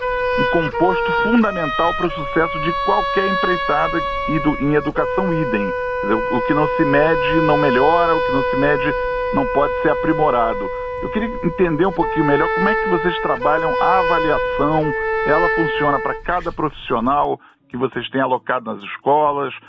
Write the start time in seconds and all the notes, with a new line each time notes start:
0.00 B4
0.73 A#4
1.41 D#5
2.08 C#5
4.95 B4
11.99 A4
13.40 B4
14.81 A4